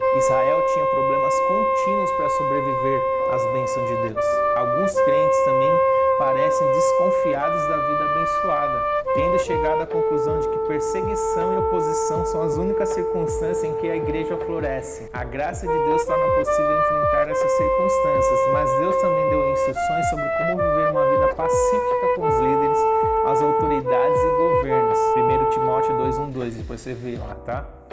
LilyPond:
\new Staff \with { instrumentName = "saxophone" } { \time 4/4 \tempo 4 = 73 c''1~ | c''4 d''4 c''2~ | c''4 d''2 c''8 ais'8 | a'1~ |
a'2. ais'8 c''8 | d''4 c''2. | f''8 e''8 d''8 c''8 b'4 a'4~ | a'4 b'4 a'2 | }